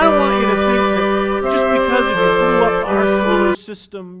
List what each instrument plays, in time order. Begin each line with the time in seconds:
0.00 bassoon G3, clarinet G4, oboe B4, flute D5
1.40 bassoon C4, oboe C5, flute E5
1.78 flute D5
2.13 bassoon F3, clarinet A4
2.86 bassoon G3, clarinet G4, oboe B4
3.24 clarinet F4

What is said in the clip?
I don't want you to think that just because if you blew up our solar system,